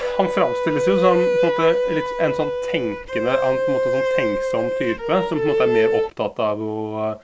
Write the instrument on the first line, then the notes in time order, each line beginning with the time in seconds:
violin
0.00 B4
3.07 C5
4.97 A#4
5.34 A4